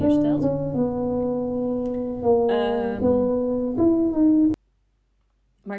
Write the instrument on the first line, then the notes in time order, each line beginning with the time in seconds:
tuba
0.00 D4
0.41 C#4
0.74 B3
2.22 A#3
3.01 B3
3.77 E4
4.12 D#4